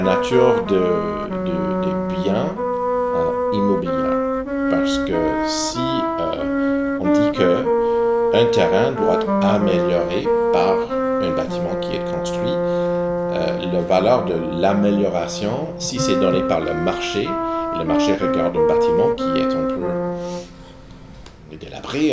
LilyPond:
\new Staff \with { instrumentName = "bassoon" } { \time 4/4 \tempo 4 = 94 b8 ais8 gis4 fis2 | b2 c'4 cis'4 | dis'4 e'4 cis'4 d'8 c'8 | ais2 a8 g8 f4 |
ais4 c'4 f2~ | f1~ | f4 c'4 f'4 e'4 | d'8 c'8 ais4 c'4 f4 | }